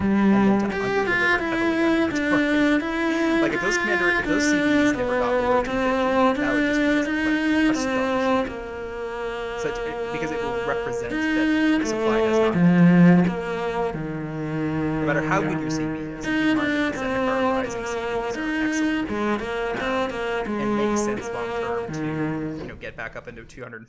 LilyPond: \new Staff \with { instrumentName = "cello" } { \time 4/4 \tempo 4 = 85 g4 g'8 f'8 e'4 d'4 | e'4 f'4 d'4 b4 | c'4 d'4 dis'4 c'4 | ais2.~ ais8. dis'16~ |
dis'8. a4 f4 ais4 dis16~ | dis2. dis'8 d'8 | c'4 ais4 dis'4 gis8 ais8 | c'8 ais8 gis4 ais4 dis4 | }